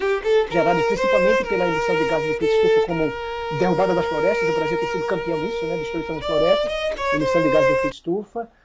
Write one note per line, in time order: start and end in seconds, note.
0.00 0.22 G4
0.23 0.47 A4
0.50 0.96 A#4
0.96 1.43 C5
1.43 2.39 A#4
2.40 2.88 A4
2.88 6.21 A#4
6.21 6.69 D5
6.69 6.93 D#5
6.97 7.19 C#5
7.19 7.91 C5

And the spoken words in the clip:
gerados principalmente pela emissão de gases de efeito estufa, como derrubada das florestas. O Brasil tem sido campeão nisso, né, destruição das florestas, emissão de gases de efeito estufa.